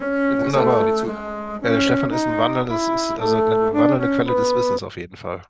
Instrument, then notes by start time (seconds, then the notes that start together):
bassoon
0.00 C#4
0.53 A3
1.06 G#3
1.61 C#4
2.10 D#4
2.69 E4
3.19 A3
3.72 D4
3.97 C#4
4.26 B3